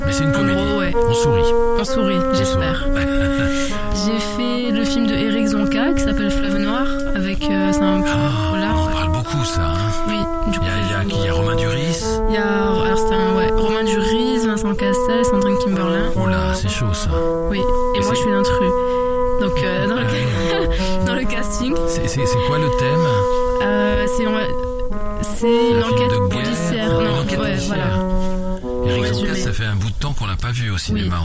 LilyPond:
\new Staff \with { instrumentName = "bassoon" } { \time 4/4 \tempo 4 = 65 cis'4 ais4 c'4 cis'4 | gis4 cis'2. | d'4 dis'4 e'2 | e4 a2. |
b4 e8 fis8 gis8 e8 b4~ | b2 e8 fis8 gis8 e8 | b2. gis8 ais8 | b8 gis8 e8 cis8 fis4 b,4 | }